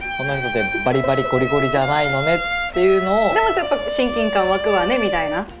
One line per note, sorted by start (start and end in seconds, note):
0.00 0.91 G5
0.91 1.80 E5
1.80 2.71 F5
2.73 3.61 E5
3.61 5.43 D5